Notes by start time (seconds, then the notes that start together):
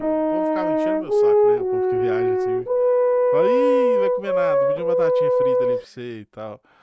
0.00 D#4
1.07 G#4
1.57 F#4
2.65 B4
4.23 C#5
4.77 B4